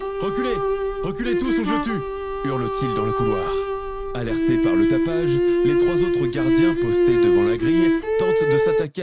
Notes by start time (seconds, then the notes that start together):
0.00 G4
1.24 F4
1.45 E4
1.65 D4
1.87 G4
4.27 E4
5.09 F4
6.35 E4
6.76 F4
7.60 E4
8.02 A4